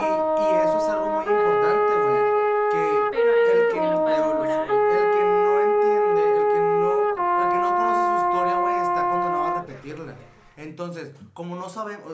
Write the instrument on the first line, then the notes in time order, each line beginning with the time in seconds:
trombone
0.00 D#4
1.25 G#4
3.14 A#4
3.74 D#4
4.68 G#4
7.16 F4